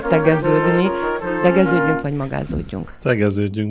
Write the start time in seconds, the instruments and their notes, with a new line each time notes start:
0.00 bassoon A#3, clarinet C#4, oboe F4, flute C#5
0.22 clarinet D#4, oboe G4
0.40 bassoon F3, clarinet F4, oboe A4, flute C5
0.60 bassoon D#3
0.82 bassoon C#3, oboe A#4, flute C#5
1.00 bassoon D#3
1.19 bassoon F3, clarinet D#4, oboe A4, flute C5
1.44 clarinet C#4
1.61 bassoon A#2, oboe F4, flute A#4